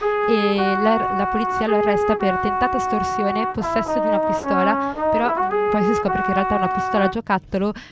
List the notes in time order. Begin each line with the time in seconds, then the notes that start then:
0.00 G#4
0.57 F#4
1.67 G#4
2.19 F#4
3.62 E4
3.87 D#4
4.42 C#4
4.96 D#4
5.26 E4
5.36 F#4
5.50 G#4
6.07 F#4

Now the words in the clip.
e la, la, polizia lo arresta per tentata estorsione, possesso di una pistola, però mh, mm, poi si scopre che in realtà è una pistola giocattolo